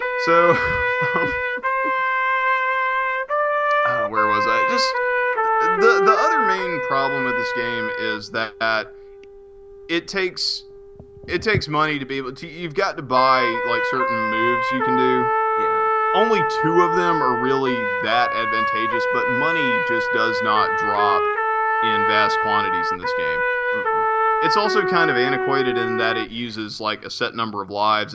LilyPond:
\new Staff \with { instrumentName = "trumpet" } { \time 4/4 \tempo 4 = 73 b'2 c''2 | d''4 c''4 b'8 a'8 g'8 a'8 | b'2 g'2~ | g'1 |
c''8 b'8 c''4 a'2~ | a'4. b'8 cis''4 b'4~ | b'4 a'8 gis'8 a'2 | b'4 a'4 fis'2 | }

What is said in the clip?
So, um, uh, where was I? Just the the other main problem with this game is that it takes it takes money to be able to. You've got to buy like certain moves you can do. yeah, Only two of them are really that advantageous, but money just does not drop in vast quantities in this game Mm-mm. it's also kind of antiquated in that it uses like a set number of lives.